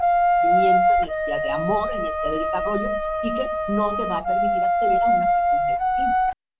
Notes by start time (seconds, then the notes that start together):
0.00 F5
1.07 D#5
4.23 F5
5.78 F#5